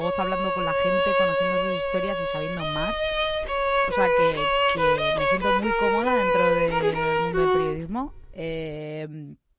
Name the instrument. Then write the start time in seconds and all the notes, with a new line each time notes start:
violin
0.00 C#5
2.59 D#5
3.47 C#5
3.90 B4
4.36 C#5
4.77 B4
4.97 D#5
5.17 C#5
5.40 B4
5.62 A#4
6.03 B4
6.70 A#4
6.81 G#4
6.94 A#4
7.32 F#4